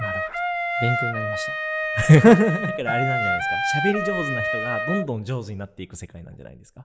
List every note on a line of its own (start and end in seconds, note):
0.00 0.28 D#5
0.33 1.13 F5
1.13 2.81 D#5
2.85 3.39 F5
3.39 3.93 G5
3.93 5.05 D#5